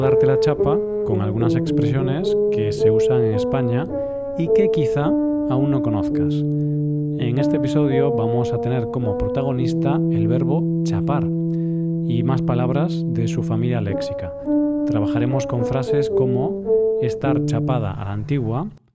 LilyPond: \new Staff \with { instrumentName = "tuba" } { \time 4/4 \tempo 4 = 108 a4 gis4 fis8 e8 d8 fis8 | gis4 a4 b4 cis'4 | a4 d'2 d4~ | d4~ d16 d'4 ais4.~ ais16~ |
ais16 b4 e2~ e8.~ | e1~ | e4 cis'4 d'4. cis'8 | b8 a8 g4 a4 d4 | }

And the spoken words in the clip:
darte la chapa con algunas expresiones que se usan en España y que quizá aún no conozcas. En este episodio vamos a tener como protagonista el verbo chapar y más palabras de su familia léxica. Trabajaremos con frases como estar chapada a la antigua